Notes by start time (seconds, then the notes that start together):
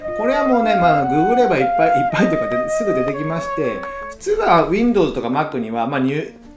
0.00 D#5
0.52 F5
1.01 F#5
1.58 F5
2.10 D#5
3.12 C#5